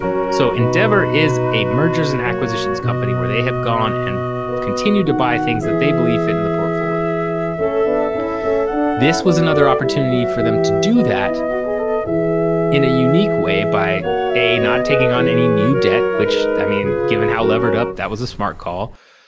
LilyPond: <<
  \new Staff \with { instrumentName = "flute" } { \time 4/4 \tempo 4 = 107 ais'4 b'2. | cis''4 dis''2.~ | dis''4 fis''4 e''2~ | e''2.~ e''8 fis''8~ |
fis''8 d''4 e''2 dis''8~ | dis''4. e''2~ e''8~ | e''4 fis''8 e''8 dis''4 cis''4~ | cis''4 b'2 ais'4 | }
  \new Staff \with { instrumentName = "clarinet" } { \time 4/4 fis'1~ | fis'1~ | fis'2 gis'2~ | gis'4. a'2~ a'8~ |
a'8 b'2.~ b'8~ | b'1~ | b'4 cis''4. b'4. | ais'2 gis'4 fis'4 | }
  \new Staff \with { instrumentName = "horn" } { \time 4/4 cis'4 dis'2. | ais4 b2.~ | b1~ | b4. cis'8 d'8 e'8 cis'8 d'8 |
e'8 fis'4 e'8 fis'8 g'4 fis'8 | e'8 fis'16 gis'16 a'8 gis'2~ gis'8~ | gis'4 fis'4. gis'16 a'16 gis'4 | fis'8. e'16 dis'4 f'4 cis'4 | }
  \new Staff \with { instrumentName = "tuba" } { \time 4/4 fis4 b,2. | fis4 b,2. | b4 dis4 e2~ | e4. a8 b8 cis'8 a8 d'8 |
cis'8 b8 a8 g8 fis8 e4 b8~ | b4. e2~ e8~ | e4 ais4 b4 e4 | fis4 gis4 cis4 fis4 | }
>>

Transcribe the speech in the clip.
So Endeavor is a mergers and acquisitions company where they have gone and continued to buy things that they believe fit in the portfolio. This was another opportunity for them to do that in a unique way by a not taking on any new debt, which I mean, given how levered up, that was a smart call,